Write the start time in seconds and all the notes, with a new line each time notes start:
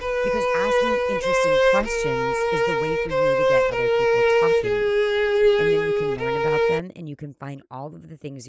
0.00 B4
1.21 C5
1.84 A#4
3.10 C5
3.71 A#4
4.63 G#4
6.18 A#4